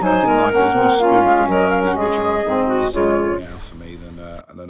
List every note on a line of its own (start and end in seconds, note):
0.00 0.24 F#3
0.00 0.49 D#4
0.00 0.26 C5
0.00 0.50 G#5
0.26 0.52 G#3
0.26 0.99 A#4
0.49 1.24 A#3
0.49 0.73 C#4
0.49 0.99 F#5
0.73 0.97 C4
0.99 2.44 C#4
0.99 1.47 F4
0.99 1.48 F5
1.24 1.48 G#3
1.47 1.95 F#3
1.47 1.95 A#4
1.47 1.69 D#5
1.69 1.81 F5
1.85 1.95 F#5
1.95 2.43 G#3
1.95 2.66 G#4
1.95 2.92 D#5
2.44 2.92 G#2
2.44 2.91 C4
2.66 2.90 F#4
2.91 3.41 C#3
2.91 3.39 G#3
2.91 3.40 F4
2.91 3.41 C#5